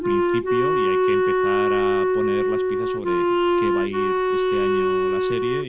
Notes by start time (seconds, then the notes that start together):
0.00 F4
0.43 F#4
3.02 F4
3.90 F#4